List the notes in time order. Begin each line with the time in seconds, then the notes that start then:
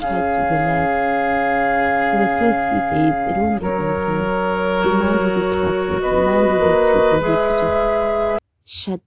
0.00 C#3 C#4 G#4 F5
3.61 F#3 A#4 C#5
4.79 F#4
5.99 B3 B4 D#5
6.59 A#3
7.20 G#3 G#4 E5